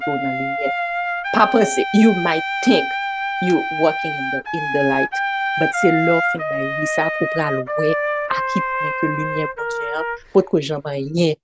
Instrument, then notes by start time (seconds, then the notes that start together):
trumpet
0.00 F5
1.24 G5
4.44 G#5
5.11 G5
5.73 F5
6.38 D#5
7.67 D5
8.29 C5
9.57 A#4